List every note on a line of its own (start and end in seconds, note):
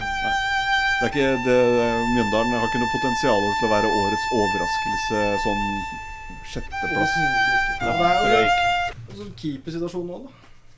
0.00 1.11 G5
1.12 6.67 A5
6.71 7.79 G5
7.79 8.90 F5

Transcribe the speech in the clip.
Men Nei. Det er ikke, det, Mjøndalen har ikke noe potensial til å være årets overraskelse sånn sjetteplass. Overhodet ikke. Ja, det er jo altså, keepersituasjonen nå, da.